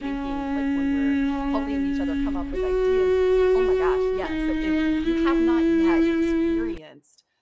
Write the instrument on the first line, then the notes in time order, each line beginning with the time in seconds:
viola
0.01 C#4
2.54 F#4
4.23 D#4
5.05 E4